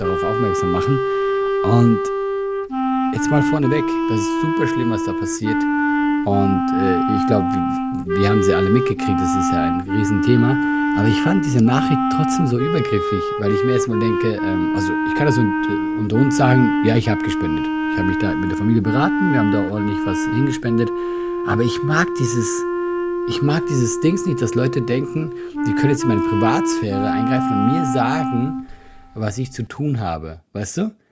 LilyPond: \new Staff \with { instrumentName = "clarinet" } { \time 4/4 \tempo 4 = 67 g'2. c'8 d'8 | e'2 d'4 c'4~ | c'4 g'4 c'4 d'4~ | d'4 c'4 gis'4 g'8 f'8 |
dis'2 d'4 dis'4~ | dis'4 d'4 dis'4 f'4~ | f'1~ | f'8 d'8 e'4 c'2 | }